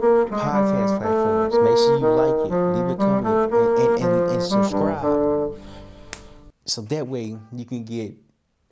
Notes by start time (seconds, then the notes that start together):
0.00 A#3
0.30 G#3
0.50 G3
1.02 A3
1.50 A#3
1.99 D#3
2.49 F3
2.97 G3
3.23 A3
3.50 A#3
4.00 F3
4.49 G3
4.69 G2
5.01 D3